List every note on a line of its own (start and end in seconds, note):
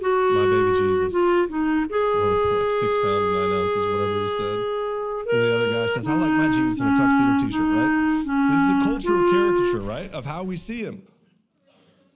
0.00 1.10 F#4
1.10 1.48 F4
1.48 1.85 D#4
1.89 5.25 G#4
5.25 6.00 A#4
6.02 6.75 D#4
6.75 7.49 C#4
7.49 8.24 D#4
8.24 8.99 C#4
9.03 9.78 F4